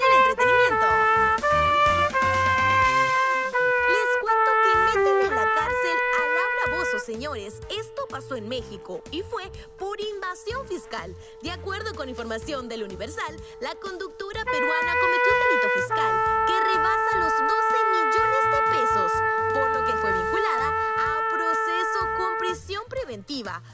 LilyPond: \new Staff \with { instrumentName = "trumpet" } { \time 4/4 \tempo 4 = 85 c''8 b'8 a'4 d''4 c''4~ | c''4 b'4 a'4 g'8 a'8 | b'2 a'2~ | a'1~ |
a'1~ | a'8 b'2 a'4.~ | a'1~ | a'1 | }